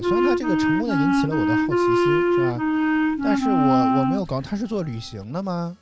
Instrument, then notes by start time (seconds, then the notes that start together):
clarinet
0.00 F4
0.39 D#4
0.85 C#4
1.27 D#4
1.67 F4
2.55 D#4
3.17 C#4
3.37 C4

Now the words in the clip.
虽然它这个成功的引起了我的好奇心，是吧？但是我我没有搞，它是做旅行的吗？